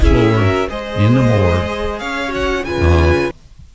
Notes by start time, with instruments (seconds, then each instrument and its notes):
0.00 cello C#4, viola E4, violin G#4 E5
0.34 viola F#4, violin A#4
0.68 cello G#3, viola G#4, violin C5 D#5
1.99 cello C#4, violin C#5 F5
2.28 viola F#4, violin F#5
2.64 cello C#3, viola F4, violin B4 G#5